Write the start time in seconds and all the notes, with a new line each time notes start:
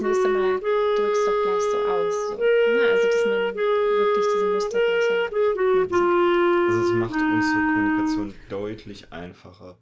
0.00 F#4
0.61 G#4
2.37 A#4
3.54 G#4
4.70 A#4
5.31 G#4
5.55 F#4
5.90 F4
7.09 D#4